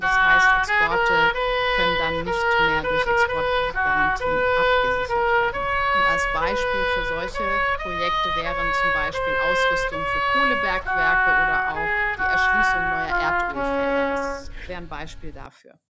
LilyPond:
\new Staff \with { instrumentName = "oboe" } { \time 4/4 \tempo 4 = 133 fis'4. gis'8 ais'4 b'4~ | b'4 ais'4~ ais'16 b'8 ais'8 b'8.~ | b'16 fis'4 b'2 ais'8.~ | ais'16 cis''2 b'4.~ b'16~ |
b'16 cis''4 dis''4. cis''4~ cis''16~ | cis''16 c''4.~ c''16 cis''2 | fis'2 gis'4 fis'4~ | fis'4 f'4 cis'2 | }